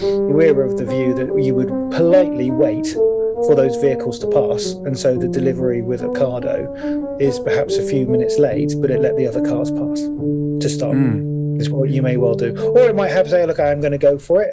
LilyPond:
\new Staff \with { instrumentName = "tuba" } { \time 4/4 \tempo 4 = 143 g2 c'4 g4 | c'4 d'4 dis'4 a4 | ais2 gis4 fis4~ | fis16 f4 fis4 b4 cis'8.~ |
cis'16 d'8 cis'8 b8 a8 g4 a8.~ | a16 d4 a4 d'4.~ d'16~ | d'16 d2.~ d8.~ | d4 g4 a2 | }